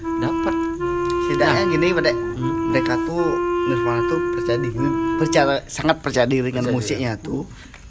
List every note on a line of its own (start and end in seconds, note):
0.00 0.77 E4
0.77 2.35 F4
2.39 3.14 E4
3.14 4.72 F4
4.74 5.53 E4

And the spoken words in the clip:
dapat Setidaknya gini pada Hmm. mereka tuh Nirvana tuh percaya diri, percaya sangat percaya diri dengan musiknya tuh